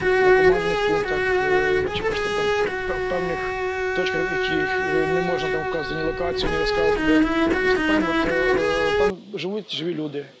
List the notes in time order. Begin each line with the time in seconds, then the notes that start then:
0.00 F#4
0.52 G#4
1.04 F#4
1.87 G#4
2.00 A4
2.12 G#4
2.67 F#4
6.46 G#4
6.96 D#4
7.23 E4
7.53 F#4
7.76 D#4
8.01 E4
8.29 F#4
8.57 G#4